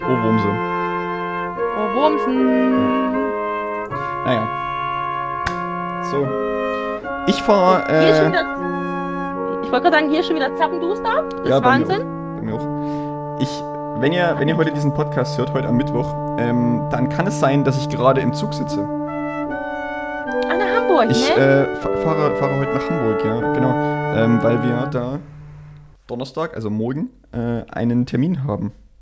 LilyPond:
<<
  \new Staff \with { instrumentName = "trumpet" } { \time 4/4 \tempo 4 = 77 c''2 cis''4 dis''8 cis''8 | c''4 cis''2. | dis''4 f''2 gis''4 | fis''1~ |
fis''1~ | fis''1~ | fis''8 e''8 fis''4 g''4 fis''4 | e''2 fis''2 | }
  \new Staff \with { instrumentName = "horn" } { \time 4/4 a'2 ais'2 | gis'1~ | gis'1 | ais'2. a'4~ |
a'1~ | a'1~ | a'2 b'4 fis'4 | b'4 a'2. | }
  \new Staff \with { instrumentName = "trombone" } { \time 4/4 f'2. dis'4~ | dis'4 f'2. | c'4 cis'2.~ | cis'1 |
d'1~ | d'1~ | d'1~ | d'4 cis'4 d'4 cis'4 | }
  \new Staff \with { instrumentName = "tuba" } { \time 4/4 f2 ais8 gis8 g4 | gis4 cis2 f4 | gis4 cis'2 f4 | fis2. e4 |
d1~ | d1 | d'4 cis'4 b4 a4 | g4 a4 d2 | }
>>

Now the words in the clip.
Ohrwurmse. Ohrwurmsen. Naja. So. Ich fahre. Schon Äh, ich wollte gerade sagen, hier ist schon wieder Zappenduster. Das ja, ist bei mir Wahnsinn. auch. Bei mir auch. Ich, wenn ihr, wenn ihr heute diesen Podcast hört, heute am Mittwoch, ähm, dann kann es sein, dass ich gerade im Zug sitze. Ach, nach Hamburg, Ich ne? äh, fa- fahre, fahre heute nach Hamburg, ja, genau. Ähm, weil wir da Donnerstag, also morgen, äh, einen Termin haben.